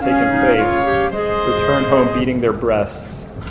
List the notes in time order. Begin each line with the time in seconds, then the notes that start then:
0.00 C#4 G#4 F5
0.28 D#4
0.56 C#3 F4 C#5
0.83 G4
1.10 G#3 G#4 C5 D#5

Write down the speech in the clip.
taken place, returned home beating their breasts.